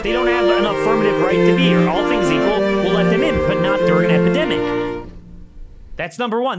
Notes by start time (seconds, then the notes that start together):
0.00 A#3 F4 A#4 D5
0.67 D#3 G4 C5
1.27 F3 F4 A4
1.60 D#4 G4
1.92 A#3 D4 F4 D5
2.22 A3 C4
2.51 G3 A#3 G4
2.87 F3
3.17 D#3 C5
3.78 F3 A3 F4
4.40 A#2 D4 A#4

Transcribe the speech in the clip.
They don't have an affirmative right to be here. All things equal, we'll let them in, but not during an epidemic. That's number one.